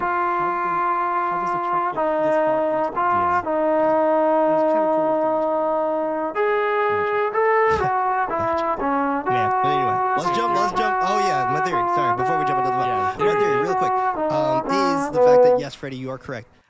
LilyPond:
\new Staff \with { instrumentName = "trombone" } { \time 4/4 \tempo 4 = 123 f'1 | dis'2 f'4 dis'4~ | dis'1~ | dis'4 gis'2 a'4 |
fis'4 e'4 cis'4 fis'4~ | fis'4 f'4 fis'2 | f'4 fis'2 gis'4 | fis'4 dis'4 cis'4 b4 | }